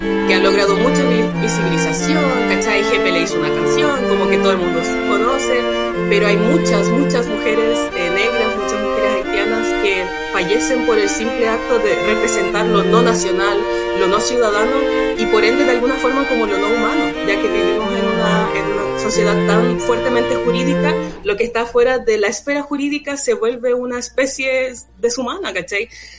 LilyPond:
<<
  \new Staff \with { instrumentName = "violin" } { \time 4/4 \tempo 4 = 91 a'4 d''4 g''4 f''4 | e''4 d''2 f''4 | d''4 c''2 d''4 | g''4 dis''4 f''4 g''4~ |
g''2 f''4 dis''4 | d''2 c''4 f''4 | g''4 f''4 dis''4 d''4 | c''2 d''4 c''4 | }
  \new Staff \with { instrumentName = "violin" } { \time 4/4 e'4 a'4 ais'4 a'4~ | a'8. g'16 f'4 g'4 f'4~ | f'1 | d''4 c''4 ais'2~ |
ais'4 c''2 a'4 | ais'2 a'4 ais'4~ | ais'2~ ais'8 a'8 ais'4~ | ais'4 a'4 ais'4. a'8 | }
  \new Staff \with { instrumentName = "viola" } { \time 4/4 cis'4 d'4 cis'4 d'4 | cis'4 a4 ais4 c'4 | ais4 a2 d'4 | g'2 f'4 dis'4~ |
dis'2 f'2~ | f'2 dis'4 f'4 | dis'4 d'4 dis'8 f'8 g'4~ | g'4 f'2~ f'8. dis'16 | }
  \new Staff \with { instrumentName = "cello" } { \time 4/4 g4 f4 e4 f8 g8 | a4 d4 g4 a4 | ais4 f2 ais4 | b4 c'4 d'4 dis'4~ |
dis'8 d'8 c'8 ais8 a4 f4 | ais2 c'4 d'4 | dis'4 ais4 c'4 g8 f8 | dis8 c8 f4 ais,4 f4 | }
>>